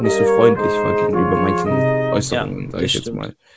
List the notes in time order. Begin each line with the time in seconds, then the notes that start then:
0.00 G3 A#3 A#4 D#5
0.26 C#5
0.55 G#3 D#4 G#4 C5
1.12 F3 F4 C#5
1.64 C3 D#4 D#5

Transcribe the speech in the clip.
nicht so freundlich war gegenüber manchen Äußerungen, Ja, sage ich das jetzt stimmt. mal.